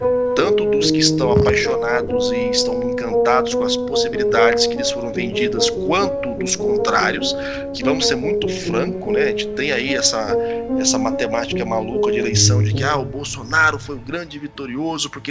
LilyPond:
\new Staff \with { instrumentName = "tuba" } { \time 4/4 \tempo 4 = 146 b4 gis4 dis4 gis4 | ais4 b2~ b8 ais8~ | ais8 b4 ais8 gis8 ais4 cis'8~ | cis'8 fis8 gis8 ais8 fis8 cis'4 fis8 |
gis8 ais8 fis8 cis'4. c'8 ais8 | gis8 fis8 f8 fis8 gis2 | cis'4 ais4 c'4 cis'4 | fis4 gis4 gis,4 cis4 | }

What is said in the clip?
tanto dos que estão apaixonados e estão encantados com as possibilidades que lhes foram vendidas, quanto dos contrários, que vamos ser muito franco, né? A gente tem aí essa essa matemática maluca de eleição de que ah, o Bolsonaro foi o grande vitorioso porque